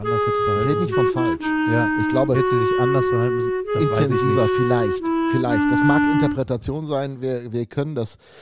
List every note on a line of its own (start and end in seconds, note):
0.02 0.89 G#4
0.89 1.11 F#4
1.13 1.36 E4
1.39 2.30 D#4
2.30 3.64 F#4
3.64 4.08 G#4
4.08 4.99 F#4
4.99 5.44 E4
5.45 6.36 D4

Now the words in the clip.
anders hätte Ich verhalten rede nicht müssen. von falsch. ja, Ich glaube, hätte sich anders verhalten müssen. Das weiß ich intensiver, nicht. vielleicht, vielleicht. Das mag Interpretation sein, wir, wir können das